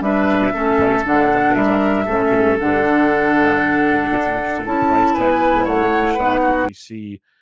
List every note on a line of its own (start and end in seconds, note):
0.00 0.51 G3
0.00 0.53 D4
0.00 0.53 B4
0.00 1.04 E5
0.53 1.05 A3
0.53 1.04 C#4
0.53 1.55 A4
1.04 1.55 D3
1.04 2.07 D4
1.04 1.54 F#5
1.54 2.06 G3
1.54 2.05 A#4
1.54 2.57 E5
2.05 2.57 A3
2.05 2.59 C#4
2.05 5.12 A4
2.59 4.09 D3
2.59 4.64 D4
2.59 4.65 F#5
4.09 4.61 D4
4.65 5.15 C#4
4.65 6.18 E4
4.65 5.14 A5
5.13 5.66 B3
5.13 5.64 B4
5.13 5.65 G#5
5.64 6.17 A3
5.64 6.14 C#5
5.64 6.69 F#5
6.14 6.68 B3
6.14 6.69 D#4
6.14 6.39 B4
6.42 6.67 F#4